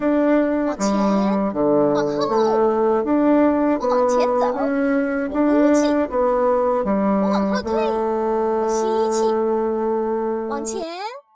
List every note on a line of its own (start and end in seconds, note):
0.00 0.75 D4
0.78 1.53 G3
1.53 2.28 D3
2.28 3.03 A3
3.03 3.79 D4
3.80 4.53 B3
4.53 5.29 C#4
5.33 6.09 D4
6.09 6.84 B3
6.84 7.60 G3
7.64 10.83 A3